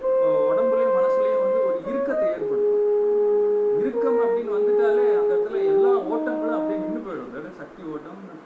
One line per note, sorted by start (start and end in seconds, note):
0.00 1.83 C5
1.83 2.09 C#5
2.10 2.36 D#5
2.37 3.93 G#4
3.93 4.43 A#4
4.43 5.48 G#4
5.49 6.01 G4
6.01 7.05 D#4